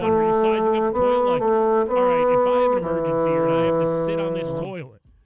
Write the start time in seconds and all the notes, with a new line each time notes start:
0.00 A3
0.92 B3
1.38 A3
1.87 B3
2.81 E3